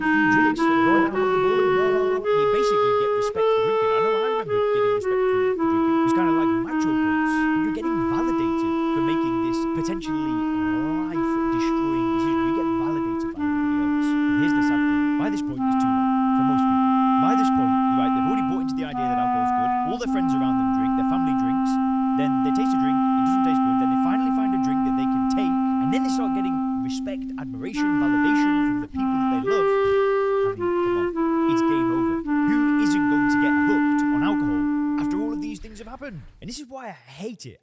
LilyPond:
\new Staff \with { instrumentName = "clarinet" } { \time 4/4 \tempo 4 = 54 dis'8 e'8 fis'4 gis'4 a'4 | gis'8 fis'8 e'4 dis'4 e'4~ | e'4 dis'4 e'2 | d'2 c'2~ |
c'4 b4 c'2~ | c'1~ | c'4 d'4 c'8 g'4 f'8 | e'4 d'2. | }